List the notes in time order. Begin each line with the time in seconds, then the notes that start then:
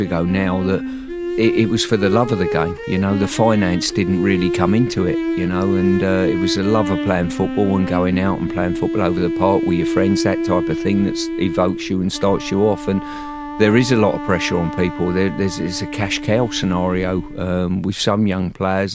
0.02 C4
1.08 F4
1.94 F#4
2.20 G#4
2.77 A#4
3.07 C#4
3.31 D#4
3.89 F4
4.94 E4
5.51 F4
6.07 E4
6.60 D4
7.18 C4
8.24 E4
12.12 D4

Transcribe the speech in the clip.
ago now, that it, it was for the love of the game. You know, the finance didn't really come into it. You know, and uh, it was the love of playing football and going out and playing football over the park with your friends, that type of thing that evokes you and starts you off. And there is a lot of pressure on people. There, there's, there's a cash cow scenario um, with some young players,